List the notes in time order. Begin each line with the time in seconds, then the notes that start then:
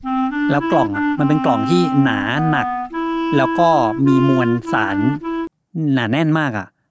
0.03 C4
0.30 D4
0.59 E4
0.90 D4
1.16 C4
2.32 B3
2.90 E4
4.02 F4
4.62 E4
4.87 D4
5.20 E4